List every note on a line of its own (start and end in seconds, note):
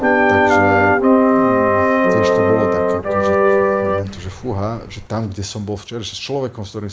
0.00 1.02 B3
0.00 0.99 D4
0.00 2.04 G4
0.00 0.49 G5
0.49 1.00 F5
0.99 3.02 C4
0.99 2.03 C4
0.99 3.04 D#5
2.03 3.03 F#3
2.03 3.05 A4
3.03 4.05 G3
3.03 4.04 G4
3.03 4.07 B4
3.03 4.05 D5